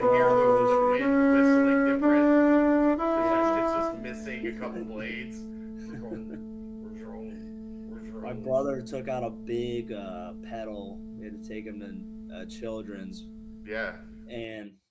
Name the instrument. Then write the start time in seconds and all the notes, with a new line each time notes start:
bassoon
0.00 B3
0.98 C#4
2.00 D4
2.97 E4
3.94 A3